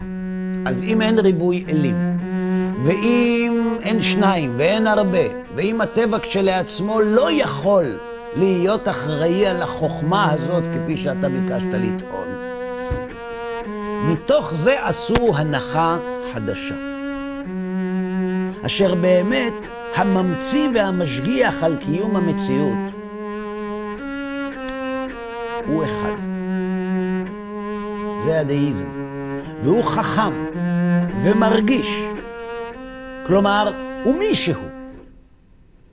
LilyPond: \new Staff \with { instrumentName = "cello" } { \time 4/4 \tempo 4 = 55 fis4. f8 fis8 gis8 ais8 fis8 | b4 ais4 gis4 ais4 | b4 e4 fis4 b4 | ais8 gis8 ais4 b4 cis'4 |
fis4 gis4 ais8 c'8 cis'4 | g4 gis4 cis'8 c'8 ais8 gis8 | fis4 gis4 cis4 dis4 | f8 g8 gis8 ais8 c'2 | }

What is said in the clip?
אז אם אין ריבוי אלים, ואם אין שניים ואין הרבה, ואם הטבע כשלעצמו לא יכול להיות אחראי על החוכמה הזאת, כפי שאתה ביקשת לטעון, מתוך זה עשו הנחה חדשה. אשר באמת הממציא והמשגיח על קיום המציאות הוא אחד. זה הדאיזם. והוא חכם ומרגיש. כלומר, הוא מישהו.